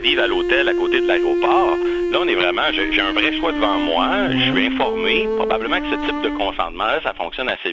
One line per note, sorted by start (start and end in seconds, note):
0.00 2.61 F4
2.62 3.48 D#4
3.48 3.91 D4
3.94 4.81 C4
4.82 5.66 A3
5.66 6.53 D4